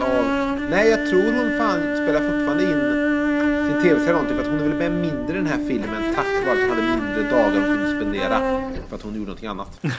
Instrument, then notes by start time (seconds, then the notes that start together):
cello
0.00 C#4
0.57 D4
5.86 E4
6.13 G4
6.42 F#4
6.69 E4
6.98 D4
8.16 C4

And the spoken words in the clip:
av. Nej, jag tror hon fan spelar fortfarande in sin tv-serie någonting. För att hon är väl med mindre i den här filmen tack vare att hon hade mindre dagar hon kunde spendera. För att hon gjorde någonting annat.